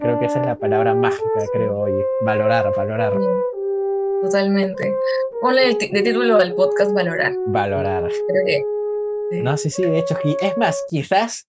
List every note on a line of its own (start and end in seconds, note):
0.00 0.59 D4
0.59 1.18 G4
1.18 1.44 A4
1.44 1.74 B4
1.79 2.94 C5
2.94 3.52 B4
3.52 4.70 G4
4.72 5.31 C5
5.32 5.57 A#4
5.57 5.86 G#4
5.89 6.46 F#4
6.46 7.05 G#4
7.07 7.66 F#4
7.67 9.72 G#4
9.72 10.89 C#5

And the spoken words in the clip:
Creo que esa es la palabra mágica, creo, hoy. Valorar, valorar. totalmente. Ponle de título al podcast Valorar. Valorar. No, sí, sí, de hecho, es más, quizás,